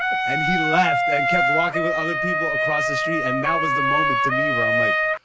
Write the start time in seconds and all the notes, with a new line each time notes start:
0.00 F#5
0.84 F5
1.73 D#5
3.44 C#5
4.29 D#5